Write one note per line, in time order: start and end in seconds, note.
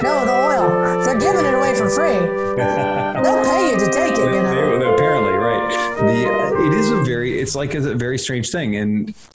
0.00 0.57 G3
0.00 0.57 G4
0.00 1.17 C5
0.00 0.57 E5
0.57 1.13 F3
0.57 1.15 A4
0.57 2.58 D5
1.15 3.16 G3
1.15 2.56 G4
1.15 3.15 B4
2.58 3.14 D4
2.58 3.15 G5
3.14 4.55 C4
3.14 3.43 D#4
3.14 5.41 C5
3.14 4.83 D#5
3.43 3.71 F4
3.73 4.83 G4
4.55 4.83 A#3
4.83 5.41 A3
4.83 5.95 F4
4.83 5.39 F5
5.40 5.97 A#3
5.40 7.11 A#4
5.40 5.95 D5
5.95 6.54 G3
5.95 6.23 D#4
5.95 6.52 D#5
6.23 6.51 F4
6.51 7.11 D#3
6.51 7.07 G4
6.51 7.11 C5